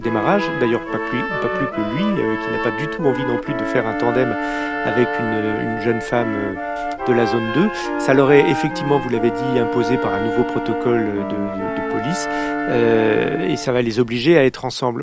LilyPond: <<
  \new Staff \with { instrumentName = "flute" } { \time 4/4 \tempo 4 = 140 b'2 cis''4 d''4 | e''8 d''8 cis''2 b'4 | e''4 f''2.~ | f''2~ f''16 e''4 f''8.~ |
f''16 g''4 gis''2 g''8.~ | g''16 gis''4 f''2~ f''8.~ | f''2 e''4.~ e''16 f''16~ | f''1 | }
  \new Staff \with { instrumentName = "oboe" } { \time 4/4 gis'2 a'2 | b'4 a'2 gis'4 | a'1~ | a'1~ |
a'16 c''2 ais'4.~ ais'16~ | ais'16 c''4 ais'2~ ais'8.~ | ais'2. a'4~ | a'1 | }
  \new Staff \with { instrumentName = "clarinet" } { \time 4/4 e'2. fis'4 | e'2. d'4 | e'4 d'2.~ | d'2~ d'16 e'4 d'8.~ |
d'16 g'4 f'2 dis'8.~ | dis'4~ dis'16 d'2~ d'8.~ | d'2. cis'4 | d'1 | }
  \new Staff \with { instrumentName = "bassoon" } { \time 4/4 e2 a4 gis8 fis8 | gis4 a2 b4 | cis'4 d'2 d4~ | d2~ d16 cis'4 d'8.~ |
d'16 e'4 f'4 d'4 dis'8.~ | dis'16 f4 ais2~ ais8.~ | ais2 g4 a4 | d1 | }
>>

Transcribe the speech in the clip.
démarrage. D'ailleurs, pas plus, que lui, qui n'a pas du tout envie non plus de faire un tandem avec une jeune femme de la zone 2. Ça l'aurait effectivement, vous l'avez dit, imposé par un nouveau protocole de, police, euh, et ça va les obliger à être ensemble.